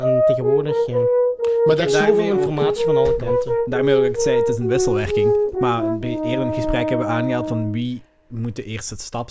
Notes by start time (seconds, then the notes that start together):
0.00 D#5
0.40 G#4
0.67 A#4
0.91 B4
1.39 A#4
1.82 G#4
2.29 F#4
2.56 G#4
2.76 A#4
3.24 B4
3.46 A#4
3.71 G#4
4.14 A#4
4.60 F#4
5.05 G#4
5.53 F#4
5.77 E4
6.01 D#4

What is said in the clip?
En tegenwoordig, ja. Maar Er daarmee zoveel ook- informatie van alle kanten. Daarmee wil ik het zeggen, het is een wisselwerking. Maar bij eerder in het gesprek hebben we aangehaald van wie moet de eerste stap